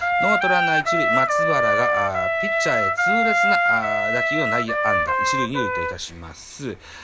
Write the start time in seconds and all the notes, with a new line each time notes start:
0.00 F5
0.40 G5
0.85 E5
1.27 D5
2.13 E5
2.97 F5
3.81 E5
4.67 D5
5.07 C5
5.54 B4